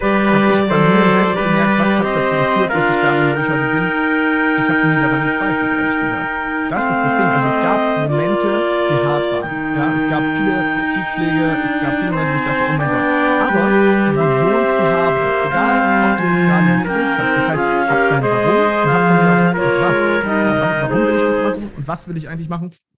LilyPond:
<<
  \new Staff \with { instrumentName = "clarinet" } { \time 4/4 \tempo 4 = 89 d''2. dis''4 | f''4 g''2.~ | g''2 f''4 dis''4 | d''2 g''2~ |
g''2 gis''4 g''4~ | g''4 e''2 f''4 | gis''4 g''4 f''4 dis''4 | f''4 cis''4 dis''4 c''4 | }
  \new Staff \with { instrumentName = "trumpet" } { \time 4/4 b'4 c''4 b'4 c''4 | ais'1~ | ais'2 c''2 | ais'1~ |
ais'2 c''4 d''4 | b'4 c''2.~ | c''4 ais'4 gis'8 ais'8 c''4~ | c''4 ais'2 gis'4 | }
  \new Staff \with { instrumentName = "clarinet" } { \time 4/4 g'4 a'4 g'2 | f'4 dis'2.~ | dis'2 c'2 | f'2 dis'2~ |
dis'2. d'4 | g'2. c'4 | f'8 dis'8 cis'8 dis'8 f'8 g'8 gis'4~ | gis'4 f'4 dis'2 | }
  \new Staff \with { instrumentName = "cello" } { \time 4/4 g4 fis4 g4 c'4 | d'4 dis'2.~ | dis'2 a2 | ais2 dis2 |
dis'4 d'4 c'4 b4 | g4 c'4. ais8 gis8 g8 | f4 ais8 c'8 cis'4 gis4 | f4 ais8 gis8 g8 dis8 gis4 | }
>>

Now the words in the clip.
habe ich bei mir selbst gemerkt, was hat dazu geführt, dass ich da bin, wo ich heute bin. Ich habe nie daran gezweifelt, ehrlich gesagt. Das ist das Ding. Also es gab Momente, die hart waren. Ja, es gab viele Tiefschläge, es gab viele Momente, wo ich dachte, oh mein Gott. Aber die Vision zu haben, egal ob du jetzt gerade die Skills hast, das heißt, hab dein Warum und hab von mir auch das Was. Ja, was, warum will ich das machen und was will ich eigentlich machen?